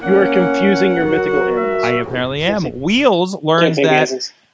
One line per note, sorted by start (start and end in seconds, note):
0.00 1.02 A#3
0.00 1.03 C#4
0.00 1.01 C#5
0.00 1.54 F#5
1.01 2.05 F#3
1.01 2.06 F#4
1.01 2.03 A#4
1.55 2.06 E5